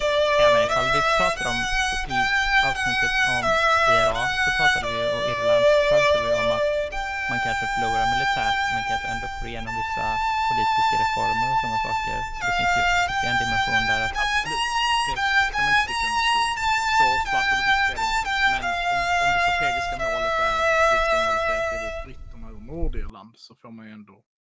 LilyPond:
\new Staff \with { instrumentName = "violin" } { \time 4/4 \tempo 4 = 87 d''4 e''4 fis''4 g''4 | fis''4 e''4 fis''4 d''4~ | d''2 g''2~ | g''2 a''2~ |
a''2 f''4 g''4~ | g''8 gis''8 ais''4 g''8 gis''8 ais''4 | a''4 g''4 a''8 g''8 f''4~ | f''4 e''2. | }